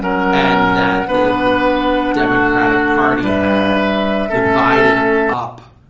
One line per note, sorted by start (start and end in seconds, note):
0.00 1.06 F#3
0.00 1.07 C#4
0.00 1.07 A#4
0.00 3.23 F#5
1.06 2.13 B3
1.06 4.29 D4
1.06 2.14 B4
2.13 3.20 A3
2.13 3.23 F#4
3.21 4.28 G3
3.21 4.29 B4
3.21 5.33 E5
4.29 5.33 A3
4.29 5.33 C#4
4.29 5.33 A4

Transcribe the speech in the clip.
and that the the Democratic Party had divided up